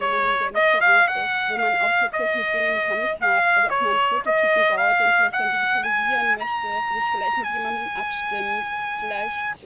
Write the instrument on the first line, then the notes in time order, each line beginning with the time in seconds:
trumpet
0.00 C#5
0.54 D#5
0.81 F5
1.07 F#5
1.57 F5
2.12 D#5
3.21 F5
3.69 C#5
4.25 D#5
4.77 F5
5.32 F#5
5.83 G#5
6.39 A#5
7.43 G#5